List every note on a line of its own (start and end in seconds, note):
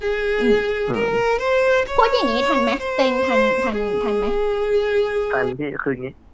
0.00 0.93 G#4
0.94 1.38 A#4
1.38 1.85 C5
1.87 2.79 C#5
2.79 3.71 C5
3.72 5.53 G#4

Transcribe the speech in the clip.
อืมอืมพูดอย่างนี้ทันไหมเต็งทันทันทันไหมทันพี่คืออย่างนี้